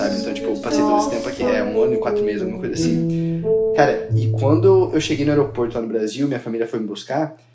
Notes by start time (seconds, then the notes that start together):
0.00 C#4
0.69 D4
1.03 C#4
1.40 B3
1.73 A3
2.05 G#3
2.38 F#3
2.75 E3
3.42 A3
4.09 A2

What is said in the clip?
Sabe? Então, tipo, eu passei todo esse tempo aqui. É, um ano e quatro meses, alguma coisa assim. Cara, e quando eu cheguei no aeroporto lá no Brasil, minha família foi me buscar,